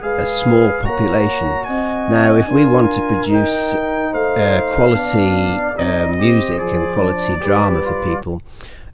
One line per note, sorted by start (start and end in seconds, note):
0.00 0.83 G#3
0.00 0.82 G#4
0.00 0.85 B4
0.00 0.84 F5
0.84 1.67 A#3
0.84 2.48 F#4
0.84 1.66 C#5
0.84 1.64 A#5
1.64 2.45 C4
1.64 2.49 D#5
1.64 3.28 G#5
2.45 3.27 D4
2.45 3.28 F4
2.45 4.11 A#4
3.28 4.92 D#4
3.28 4.11 D#4
3.28 4.13 G5
4.11 4.92 A3
4.11 4.93 C5
4.11 5.77 F5
4.92 5.74 B3
4.92 5.74 D4
4.92 6.19 D5
5.75 6.59 C4
5.75 6.16 D#4
5.75 6.58 D#5
6.18 6.58 G4
6.18 7.41 C5
6.58 7.41 F3
6.58 6.98 G#4
6.58 8.23 D5
6.98 7.39 D4
7.40 8.23 G3
7.40 7.81 G4
7.40 8.23 B4
7.84 8.23 F4